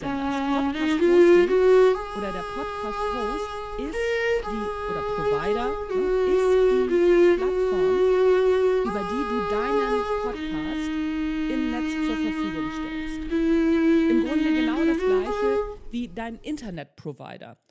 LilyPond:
\new Staff \with { instrumentName = "viola" } { \time 4/4 \tempo 4 = 122 cis'4. dis'8 f'4 fis'4 | gis'1 | ais'4 gis'2. | fis'2 f'4 fis'4~ |
fis'2 gis'2~ | gis'4 dis'2.~ | dis'2. e'4~ | e'4 dis'4 e'8 fis'8 gis'4 | }